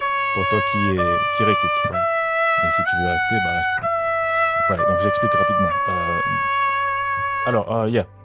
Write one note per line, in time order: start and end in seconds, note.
0.00 0.94 C#5
0.97 1.92 D5
1.92 2.85 E5
2.85 3.81 F#5
3.82 4.77 E5
4.77 5.70 D5
5.70 7.60 C#5